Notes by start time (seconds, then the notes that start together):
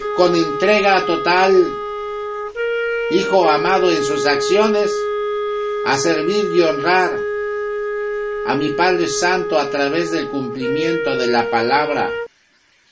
0.00 G#4
2.54 A#4
3.39 G#4
10.59 A#4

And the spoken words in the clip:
con entrega total, hijo amado en sus acciones, a servir y honrar a mi Padre Santo a través del cumplimiento de la palabra,